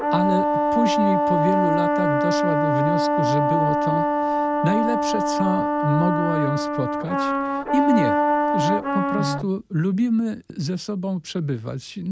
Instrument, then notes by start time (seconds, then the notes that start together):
trombone
0.00 D4
7.07 C#4
7.66 D4
8.82 C#4